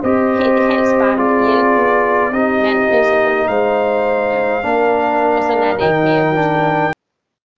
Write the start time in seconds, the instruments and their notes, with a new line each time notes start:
0.00 tuba C4, trombone G4, horn C5, trumpet D#5
1.14 trombone F4, horn G#4, trumpet D5
1.75 tuba B3
2.31 tuba C4, trombone D#4, horn G4, trumpet D#5
2.90 tuba A#3
3.47 tuba G#3, horn C5, trumpet F5
4.62 tuba A#3, trombone D4, horn A#4
5.79 tuba D#3, trombone D#4, trumpet G5
6.34 trombone D4